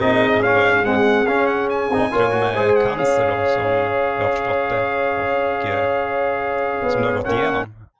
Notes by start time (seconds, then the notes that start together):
0.00 C4 D#4 G#4 D#5
0.40 C#4 F5
0.83 G#3 C4 F#5
1.26 C#4 F5
1.46 F#5
1.69 G#5
1.89 C4 D#4
2.11 A#3 F4 C#5
2.31 F#4
2.54 G#3 G#4 C5
2.75 F#5
2.95 C#4 C#5 F5
6.82 B3
7.24 A#3 C#4 F#5